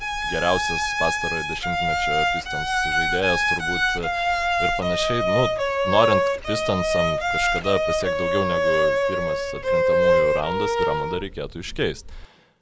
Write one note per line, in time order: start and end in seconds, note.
0.00 1.60 G#5
1.62 2.42 F5
2.45 3.22 F#5
3.22 3.59 G#5
3.59 3.99 F#5
4.02 4.81 F5
4.81 5.58 D#5
5.58 6.38 C#5
6.44 7.20 D#5
7.20 7.60 F5
7.64 8.03 D#5
8.03 9.63 C#5
9.63 10.41 C5
10.41 11.21 A#4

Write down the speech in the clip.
geriausias pastarojo dešimtmečio Pistons žaidėjas turbūt ir panašiai. Nu, norint Pistonsam kažkada pasiekti daugiau negu pirmas atkrintamųjų raundas, Dramondą reikėtų iškeisti.